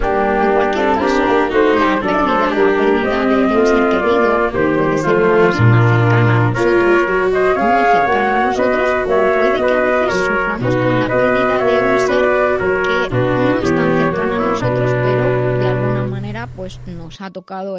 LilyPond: <<
  \new Staff \with { instrumentName = "flute" } { \time 4/4 \tempo 4 = 119 g'4. a'8 ais'4 c''4 | d''8 c''8 ais'4 dis''2 | d''4 c''2 ais'4~ | ais'4 cis''4. dis''8 f''4 |
fis''4 dis''4 e''4 dis''4 | cis''4 b'4 dis''4 e''4 | d''4 cis''4 b'4 cis''4~ | cis''4 b'2. | }
  \new Staff \with { instrumentName = "trumpet" } { \time 4/4 d'2 g'4 fis'8 g'8 | a'4 g'2 f'4~ | f'4 g'4 f'2~ | f'4 ais'4. c''8 cis''4~ |
cis''4 b'4 cis''4 b'4 | ais'4 fis'4 b'4 cis''4 | b'4 ais'4 fis'4 g'4 | fis'8 e'8 d'2. | }
  \new Staff \with { instrumentName = "viola" } { \time 4/4 ais4. c'8 d'4 dis'4 | d'2 c'2 | ais2 a4 d'4~ | d'4 f'4 fis'4 gis'4 |
fis'1~ | fis'4 dis'4 fis'2~ | fis'2 d'4 b4 | ais4 fis2. | }
  \new Staff \with { instrumentName = "tuba" } { \time 4/4 g2 c'8 ais8 a8 g8 | fis4 g4 c'4 a4 | ais4 dis4 f4 ais,4~ | ais,4 ais4 fis4 cis'4 |
ais4 b4 ais4 b4 | fis4 b,4 b4 ais4 | b4 fis4 b,4 e4 | fis4 b,2. | }
>>